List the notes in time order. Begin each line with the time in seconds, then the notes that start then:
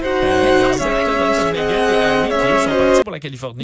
0.00 D#4 F#4 C5 F#5
0.77 C#4 G#4 C#5 E5
1.55 C4 D#5 F#5
2.29 C#4 C#5 E5
2.67 F#4 C5 D#5